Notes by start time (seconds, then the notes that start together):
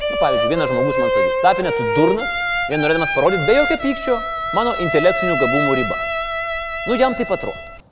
0.00 D5
0.54 C5
1.62 A#4
2.18 F5
2.70 G5
3.26 F5
3.79 E5